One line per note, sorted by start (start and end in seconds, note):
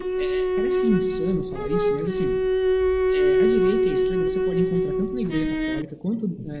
0.00 1.55 F#4
1.55 2.06 G#4
2.06 5.29 F#4
5.29 5.81 D#4